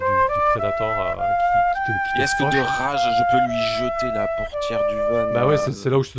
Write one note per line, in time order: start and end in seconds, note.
0.00 0.28 C5
0.28 0.57 D5
0.57 1.16 E5
1.17 1.74 F5
1.74 2.90 G5
2.92 3.47 F5
3.47 4.49 E5
4.52 5.67 D5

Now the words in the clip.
du, du Predator euh, qui, qui te, qui te est-ce que de rage je peux lui jeter la portière du van Bah ouais, euh, c'est c'est là où je te,